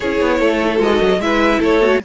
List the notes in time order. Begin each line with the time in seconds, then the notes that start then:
0.00 C#4 E4 G#4 C#5
0.20 B3
0.39 A3 A4
0.79 G#3 F#4 D#5
1.00 F#3
1.18 G#3 E4 B4 E5
1.59 A3 A4 C#5
1.81 F#4